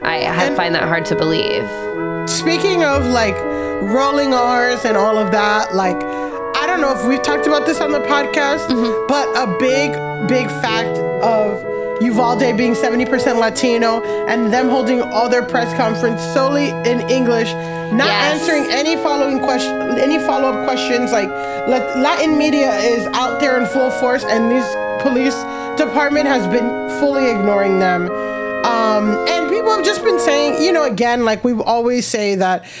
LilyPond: <<
  \new Staff \with { instrumentName = "trumpet" } { \time 4/4 \tempo 4 = 62 b'2. e''4~ | e''2 b'8 cis''8 d''4 | e''4 cis''4 fis''4 e''4~ | e''2. fis''4 |
gis''2.~ gis''8 fis''8 | gis''4 fis''4 f''4 dis''4 | f''8 fis''8 gis''4 fis''2 | f''4 dis''4 f''8 dis''8 cis''8 dis''8 | }
  \new Staff \with { instrumentName = "horn" } { \time 4/4 fis'4 gis'4. a'8 b'4 | cis''2 b'8 ais'8 b'4~ | b'4 a'2 gis'8 a'8 | b'8 gis'8 a'4 gis'4 cis''8 b'8~ |
b'2.~ b'8 cis''8 | dis''2 cis''4 dis''4 | cis''4 c''4 ais'4 gis'4~ | gis'4. fis'8 f'2 | }
  \new Staff \with { instrumentName = "trombone" } { \time 4/4 dis'2 e'8 fis'8 gis'4 | a'8 gis'8 a'4 fis'8 e'8 fis'4 | e'2 d'8 cis'8 b4 | e'8 d'8 cis'8 b8 e'4. dis'8 |
e'2~ e'8 fis'8 gis'8 a'8 | gis'1 | cis'8 dis'8 f'8 dis'8 cis'4 dis'4 | cis'4 c'2 ais4 | }
  \new Staff \with { instrumentName = "tuba" } { \time 4/4 b4 gis4 e4 e,8 d'8 | cis'8 b8 a4 d'8 cis'8 b8 a8 | gis4 a4 d4 e8 fis8 | gis8 e8 a8 b8 cis'8 gis8 a8 b8 |
e2. e'4 | c'2 cis'4 c'4 | ais4 gis4 ais4 c'4 | cis'4 gis4 a4 ais4 | }
>>